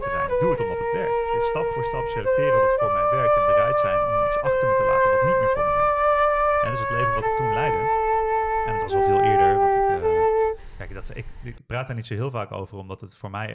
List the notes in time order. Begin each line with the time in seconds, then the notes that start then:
0.00 C#5
0.28 B4
0.56 A#4
2.24 C5
2.77 D5
4.44 C5
5.55 D5
6.64 C#5
7.21 A4
8.89 G4
10.01 A4